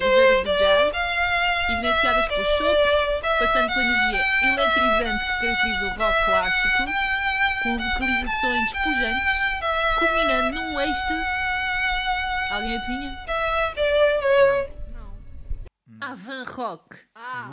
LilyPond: \new Staff \with { instrumentName = "violin" } { \time 4/4 \tempo 4 = 131 c''4 d''4 f''2 | e''4 d''2 e''4 | fis''4 g''4 e''4 fis''4~ | fis''4 e''4 fis''4 g''4~ |
g''4 fis''8 g''8 a''4 g''4~ | g''4 e''2 fis''4~ | fis''1~ | fis''4 e''4 d''4 cis''4 | }